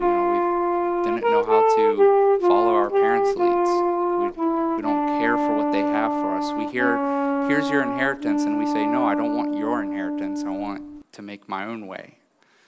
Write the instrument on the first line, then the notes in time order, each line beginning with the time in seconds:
saxophone
0.00 F4
1.21 A#4
1.46 A4
1.94 G4
2.38 F4
2.89 G4
3.34 F4
4.34 E4
4.80 D4
6.73 C#4
8.16 D4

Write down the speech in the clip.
You know, we didn't know how to follow our parents' leads. We, we don't care for what they have for us. We hear, here's your inheritance, and we say, no, I don't want your inheritance. I want to make my own way.